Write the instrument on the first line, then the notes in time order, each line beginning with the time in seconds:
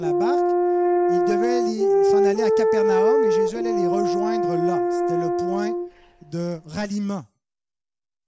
horn
0.00 F4
1.76 G4
2.34 A4
3.55 F4